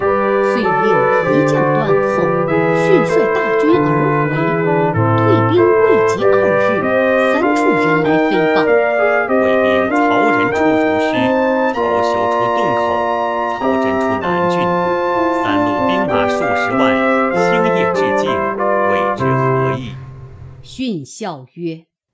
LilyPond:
<<
  \new Staff \with { instrumentName = "trumpet" } { \time 4/4 \tempo 4 = 97 d''1 | e''4 c''4 b'2 | a'4 c''4 d''4 dis''4 | f''4 g''4 f''4 dis''4 |
f''4 g''4 a''4 ais''4~ | ais''2. a''4~ | a''2 g''8 f''8 e''4 | f''8 e''8 d''8 c''8 d''4 c''4 | }
  \new Staff \with { instrumentName = "horn" } { \time 4/4 b'4 a'8 b'8 c''4 b'4~ | b'4. a'4. gis'4 | e'4 a'4 b'4 c''4 | ais'4. dis''8 d''4 c''4 |
ais'2 c''4 d''4~ | d''2 e''4 c''4~ | c''4 d''2 c''4~ | c''2 b'4 g'4 | }
  \new Staff \with { instrumentName = "trombone" } { \time 4/4 g'4 a'4 g'8 fis'8 g'4 | gis'4 e'4 f'4 e'8 d'8 | c'4 e'4 g'2 | f'4 dis'8 ais'4 gis'8 g'4 |
f'4 dis'2 f'4~ | f'2 g'4 f'4~ | f'2 g'2 | a'4 d'8 e'8 f'4 e'4 | }
  \new Staff \with { instrumentName = "tuba" } { \time 4/4 g4 fis4 d4 g8 f8 | e4 a4 d4 e4 | a,4 a4 g4 c'4 | d'4 dis'4 ais4 c'4 |
d'4 dis'4 c'4 ais4~ | ais2 c'4 f4 | f'8 e'8 d'8 c'8 b4 c'4 | f4 g2 c4 | }
>>